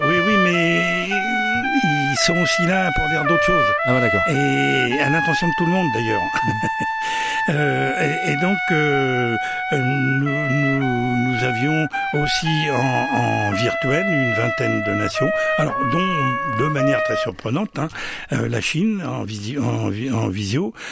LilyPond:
\new Staff \with { instrumentName = "trumpet" } { \time 4/4 \tempo 4 = 111 d''4 e''4 fis''4 g''4 | e''4 fis''4 d''4 e''4 | fis''4 gis''4 a''2~ | a''2 fis''2~ |
fis''2. e''4 | fis''2 g''8 fis''8 gis''4~ | gis''4 e''2. | dis''4 cis''2 dis''4 | }